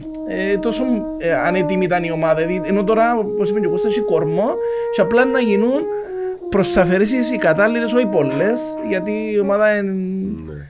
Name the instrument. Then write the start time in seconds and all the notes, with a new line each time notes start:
horn
0.00 D#4
1.26 D4
1.90 D#4
3.18 G#4
4.44 A#4
5.72 G#4
6.05 F#4
6.41 F4
7.00 D#4
9.39 C#4